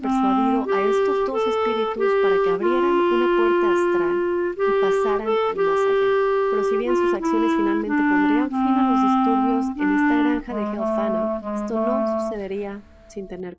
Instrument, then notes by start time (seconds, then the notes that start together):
clarinet
0.00 C4
0.65 G4
1.31 A4
1.97 G4
2.59 F4
4.56 G4
5.22 A4
5.55 G4
6.84 F4
7.19 E4
7.85 D4
8.48 C4
9.75 D4
10.47 G#3
10.76 A3
11.40 G#3
11.70 A3